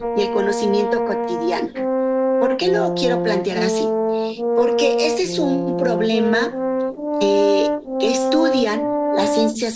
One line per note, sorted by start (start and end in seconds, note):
0.00 1.70 A#3
1.74 2.60 C4
2.60 3.47 F3
3.51 4.35 A3
4.35 5.22 A#3
5.24 6.09 F3
6.09 6.50 A#3
6.50 6.93 C4
6.96 7.83 D4
7.84 8.68 C4
8.68 9.55 D4